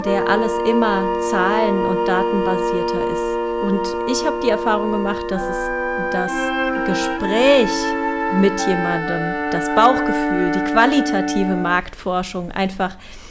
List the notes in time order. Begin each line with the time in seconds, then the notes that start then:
0.00 A#3 F4 D5 A#5
5.34 B3 G5
6.26 C4 E4 C5
6.74 A#4
7.15 C#4 A4 A5
8.57 G5
9.00 D4 F#5